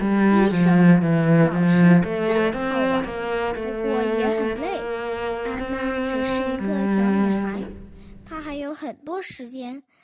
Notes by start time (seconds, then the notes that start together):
0.00 G3
0.51 F3
1.01 E3
1.52 F3
2.03 A3
2.53 C4
3.04 A#3
3.55 A3
4.56 A#3
5.58 C4
6.59 G3